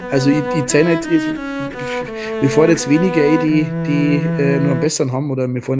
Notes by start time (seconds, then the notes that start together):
0.00 B3
0.68 E4
1.03 D#4
1.35 C#4
1.73 B3
2.05 A3
2.77 B3
3.48 E3